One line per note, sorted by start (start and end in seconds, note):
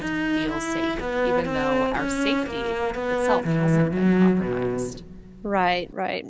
0.00 0.49 D#4
0.49 0.98 E4
0.99 1.45 B3
1.45 1.94 C4
1.97 2.46 C#4
2.46 2.94 A#3
2.94 3.43 B3
3.44 3.91 E3
3.91 4.40 F#3
4.40 4.90 B2